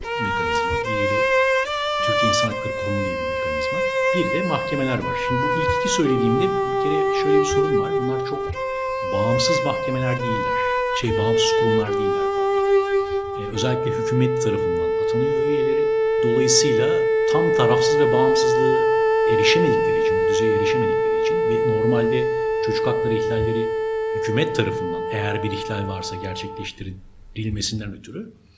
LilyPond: \new Staff \with { instrumentName = "violin" } { \time 4/4 \tempo 4 = 72 ais'4 c''4 d''4 c''4~ | c''2 b'4~ b'16 g'8.~ | g'2~ g'16 c''4.~ c''16~ | c''16 b'4 a'4 g'4.~ g'16~ |
g'16 a'2.~ a'8.~ | a'1~ | a'1~ | a'1 | }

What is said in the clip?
mekanizma. Diğeri Türkiye İnsan Hakları Kurumu diye bir mekanizma. Bir de mahkemeler var. Şimdi bu ilk iki söylediğimde bir kere şöyle bir sorun var. Bunlar çok bağımsız mahkemeler değiller. Şey bağımsız kurumlar değiller pardon. E, özellikle hükümet tarafından atanıyor üyeleri. Dolayısıyla tam tarafsız ve bağımsızlığı erişemedikleri için, bu düzeye erişemedikleri için ve normalde çocuk hakları ihlalleri hükümet tarafından eğer bir ihlal varsa gerçekleştirilmesinden ötürü